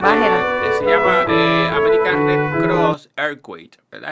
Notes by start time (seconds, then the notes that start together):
0.00 D4 F#4 A4 D5
0.21 C#4
0.40 B3 B4
0.61 A3
0.80 G#3 B3 E5
1.04 F#3
1.26 E3 E4 A4 D5
1.46 G#4
1.68 A3 A4 C#5
1.88 B4
2.10 D3 F#4
2.51 E3 E4 G#4
2.74 D4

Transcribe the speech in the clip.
Bájela. Eh, se llama eh, American Red Cross Earthquake, ¿verdad?